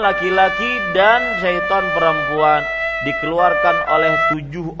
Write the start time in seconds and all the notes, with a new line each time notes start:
0.01 D5
0.97 E5
1.45 D5
2.37 E5
3.37 D5
3.86 E5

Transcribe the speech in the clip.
laki-laki dan syaitan perempuan dikeluarkan oleh tujuh